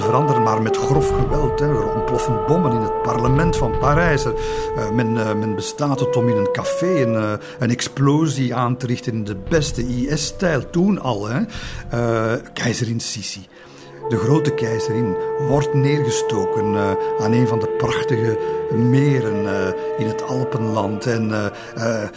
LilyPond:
\new Staff \with { instrumentName = "horn" } { \time 4/4 \tempo 4 = 91 a'4 g'4 a'2~ | a'1~ | a'4 b'4 cis''4 b'4~ | b'1~ |
b'1~ | b'4~ b'16 a'2~ a'8.~ | a'1~ | a'1 | }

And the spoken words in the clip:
veranderen, maar met grof geweld. Hè. Er ontploffen bommen in het parlement van Parijs. men, men bestaat het om in een café een, een explosie aan te richten in de beste IS-stijl, toen al. Hè. keizerin Sisi de grote keizerin, wordt neergestoken uh, aan een van de prachtige meren uh, in het Alpenland. En uh,